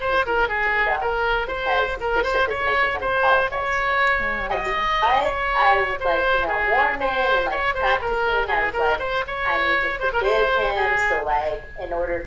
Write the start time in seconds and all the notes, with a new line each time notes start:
0.00 C5
0.26 A#4
0.48 G#4
1.01 A#4
1.47 C5
2.00 A#4
2.23 C5
2.49 C#5
3.00 C5
3.50 C#5
4.50 D#5
5.24 C#5
5.99 C5
6.47 G#4
7.00 C5
7.50 C#5
7.74 C5
8.01 A#4
8.47 G#4
8.72 A#4
8.99 C5
9.27 C#5
9.99 C5
10.12 A#4
10.22 C5
10.75 G#4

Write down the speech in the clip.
because he needs to meet up because his bishop is making him apologize to me. Uh. And because I was like, you know, Mormon and like practicing, I was like, I need to forgive him. So, like, in order